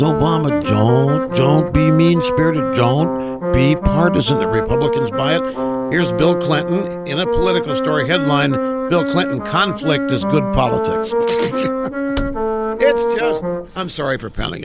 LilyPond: \new Staff \with { instrumentName = "bassoon" } { \time 4/4 \tempo 4 = 141 a4 d'8 c'8 ais8 c'8 f4 | c'4 b4 c'4 c4 | f4 g4 a4 ais4 | c'4 c4 f2~ |
f4 ais4 c'4 cis'4 | c'4 cis'4 gis4 cis'4 | g4 a4 ais4 c'4 | cis'4 a4 ais4 dis8 f8 | }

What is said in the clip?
Obama. Don't don't be mean spirited. Don't be partisan. The Republicans buy it. Here's Bill Clinton in a political story headline Bill Clinton conflict is good politics. it's just I'm sorry for pounding